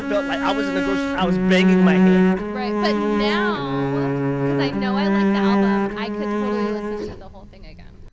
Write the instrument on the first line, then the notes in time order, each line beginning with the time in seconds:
cello
0.00 C#4
1.19 F#3
2.37 G#3
3.57 C#3
4.72 G3
5.90 G#3